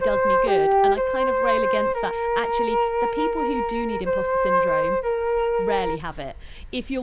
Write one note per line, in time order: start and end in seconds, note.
0.00 0.46 C5
0.46 0.95 G4
0.96 1.94 C5
1.94 4.03 A#4
4.05 5.02 C5
5.02 6.01 A#4